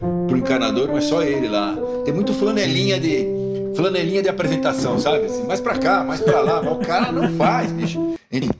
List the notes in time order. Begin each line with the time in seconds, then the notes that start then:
0.01 F3
0.40 C4
0.87 D4
1.31 D#4
1.76 B3
2.21 C4
2.63 C3
3.08 G3
4.42 C4
4.84 B3
5.06 A3
5.27 B3
5.73 C4
6.19 A3
6.62 B3
7.07 E3
7.94 E4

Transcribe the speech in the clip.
pro encanador, mas só ele lá. Tem muito flanelinha de flanelinha de apresentação, sabe? Assim, mais para cá, mais para lá. O cara não faz, bicho.